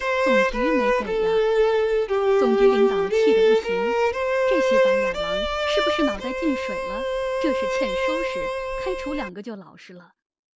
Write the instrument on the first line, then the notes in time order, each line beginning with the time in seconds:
violin
0.00 C5
0.52 B4
1.06 A4
2.07 G4
3.10 A4
3.63 A#4
4.12 C5
5.13 D5
6.19 C5